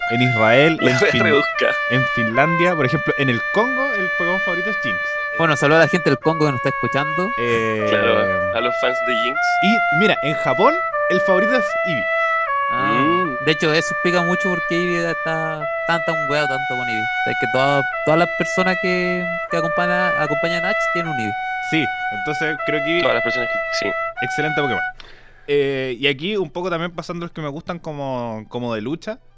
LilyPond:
\new Staff \with { instrumentName = "trumpet" } { \time 4/4 \tempo 4 = 77 f''4 e''4 d''4 c''8 d''8~ | d''1 | cis''2 d''4 e''4 | f''4 e''4 d''4 e''4 |
cis''4 d''2. | e''4 fis''2 e''4~ | e''4 d''4 e''4 fis''4~ | fis''4 e''2 fis''4 | }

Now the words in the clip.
en Israel, La en, Fin- Finlandia, por ejemplo, en el Congo, el Pokémon favorito es Jinx. Bueno, saludo a la gente del Congo que nos está escuchando. Eh, Claro, a los fans de Jinx. Y mira, en Japón, el favorito es Eevee. Ah, Mm. De hecho, eso explica mucho por qué Eevee está tan tan weado tanto con Eevee. O sea, que todas todas las personas que, que acompañan, acompañan a Ash tienen un Eevee. Sí, entonces creo que Eevee Todas las personas que. Sí. Excelente Pokémon. Eh, y aquí un poco también pasando los que me gustan como, como de lucha.